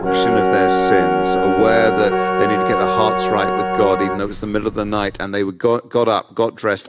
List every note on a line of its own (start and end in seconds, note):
0.00 4.22 F#3
0.00 2.10 C#4
0.00 4.24 A#4
0.00 2.11 F#5
2.10 4.21 F#4
2.10 4.21 C#5